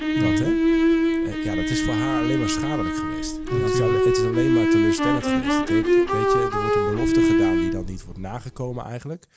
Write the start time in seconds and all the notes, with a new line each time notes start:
0.00 D#4
0.44 E4
1.30 D#4
3.46 F#4
4.33 E4
4.97 D4
5.21 C4
5.43 D4
5.68 E4
5.84 F4
6.08 G4
6.51 G#4
6.97 E4